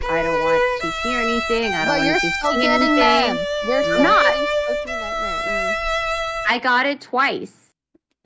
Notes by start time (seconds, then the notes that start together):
0.01 B4
0.80 E5
1.62 G5
2.44 E5
3.22 D5
4.86 E5